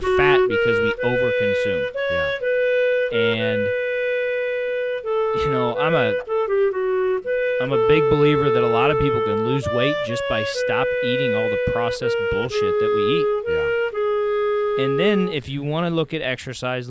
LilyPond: \new Staff \with { instrumentName = "clarinet" } { \time 4/4 \tempo 4 = 125 fis'4 ais'4 b'2 | cis''4 b'4. ais'8 b'4~ | b'2~ b'8 a'4. | b'4 a'8 g'8 fis'4 b'4 |
a'1 | d''4 cis''4 b'2~ | b'4 ais'4 gis'2 | ais'4 gis'2. | }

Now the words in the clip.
fat because we overconsume. Yeah. And you know, I'm a I'm a big believer that a lot of people can lose weight just by stop eating all the processed bullshit that we eat. Yeah. And then if you want to look at exercise,